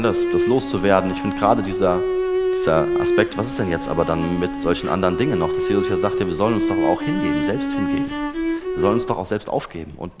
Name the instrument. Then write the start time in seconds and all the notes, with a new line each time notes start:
viola
0.00 F4
0.59 C#4
1.67 F#4
2.73 F4
3.30 C#4
4.79 F#4
6.44 E4
6.99 D4
7.53 C#4
8.08 D4
8.34 E4
8.61 F#4